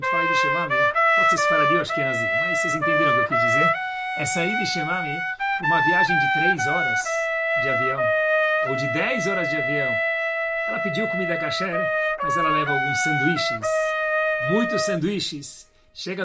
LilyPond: \new Staff \with { instrumentName = "trumpet" } { \time 4/4 \tempo 4 = 128 c''4. d''8 e''4 d''4 | e''2 d''4 e''4 | fis''2.~ fis''8 g''8 | a''4 g''4 fis''4 e''4~ |
e''4 dis''4. e''4.~ | e''1~ | e''4 dis''4 cis''4 fis''4~ | fis''8 e''8 dis''2. | }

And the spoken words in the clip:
a gente fala Idishemami, pode ser Sfaradi ou Ashkenazi, mas vocês entenderam o que eu quis dizer. Essa Idishemami para uma viagem de três horas de avião, ou de dez horas de avião. Ela pediu comida kasher, mas ela leva alguns sanduíches, muitos sanduíches, chega